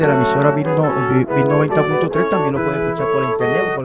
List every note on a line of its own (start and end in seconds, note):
0.00 1.27 F#3
0.00 0.63 A3
0.00 0.83 C#4
0.00 0.61 F#4
0.63 0.84 B3
0.63 0.82 G#4
0.82 1.27 C#4
0.82 1.24 F#4
0.82 1.24 A4
1.24 1.69 G#3
1.24 1.67 B3
1.24 1.67 E4
1.24 1.47 B4
1.47 1.69 C#5
1.67 1.90 F#3
1.67 1.88 A3
1.67 2.11 F#4
1.67 2.12 D5
1.88 2.11 G#3
1.88 2.10 B3
2.11 2.53 A3
2.11 2.32 C#4
2.11 2.32 E4
2.11 2.55 C#5
2.32 2.53 D4
2.32 2.53 F#4
2.54 2.95 E3
2.54 3.39 E4
2.54 2.97 G#4
2.54 2.97 B4
2.95 3.38 A3
2.95 3.80 A4
2.95 3.39 C#5
3.39 3.60 G#3
3.39 3.80 F#4
3.39 3.80 D#5
3.60 3.80 F#3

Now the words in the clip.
de la emisora BIT, 90.3 también lo puede escuchar por internet o por